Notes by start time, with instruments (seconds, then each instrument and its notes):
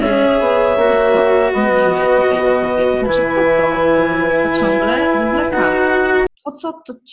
0.00 bassoon C#4, cello G#4, horn C#5, clarinet E5
0.39 bassoon B3
0.76 bassoon A#3, cello F#4
1.53 bassoon B3, horn B4, clarinet D#5
2.27 bassoon B2
3.05 bassoon E3, cello E4, clarinet G#5
4.77 bassoon E4
5.51 bassoon D#4, cello F#4, clarinet F#5